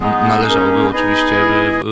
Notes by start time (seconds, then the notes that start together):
0.00 G#3 B3 D#4 G#4
0.46 A#3 C#4
0.90 B3 D#4 G#4 D#5
1.36 E4